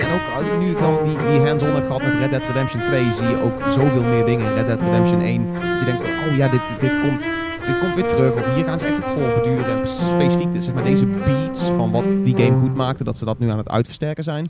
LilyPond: \new Staff \with { instrumentName = "double bass" } { \time 4/4 \tempo 4 = 150 dis'4 gis4 dis4 ais4 | c'4 d'4 dis'4 f'4 | c'4 cis'8 c'8 ais4 c'4 | f2 f'4 e'4 |
dis'4 d'4 e'4 f'4 | ais4 c'4 d'8 c'8 ais4 | c'4 f2 g4 | c'4 f4 g4 c4 | }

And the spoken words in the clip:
En ook nu ik dan die, die hands-on heb gehad met Red Dead Redemption 2... zie je ook zoveel meer dingen in Red Dead Redemption 1... dat je denkt van, oh ja, dit, dit komt... Dit komt weer terug, of hier gaan ze echt op voorbeduren. En specifiek de- zeg maar, deze beats van wat die game goed maakte, dat ze dat nu aan het uitversterken zijn.